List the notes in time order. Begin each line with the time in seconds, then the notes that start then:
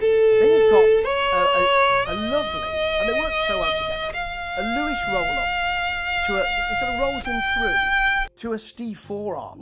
0.00 A4
1.04 C#5
2.05 D#5
4.13 F5
7.24 G5